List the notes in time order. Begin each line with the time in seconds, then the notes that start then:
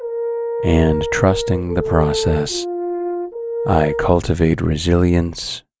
0.00 A#4
1.66 A4
2.48 F4
3.32 A#4